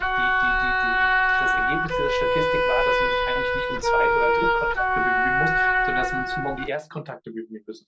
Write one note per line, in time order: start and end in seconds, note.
0.00 1.88 F#4
1.89 3.80 B4
3.83 4.75 A#4
4.75 6.65 F#4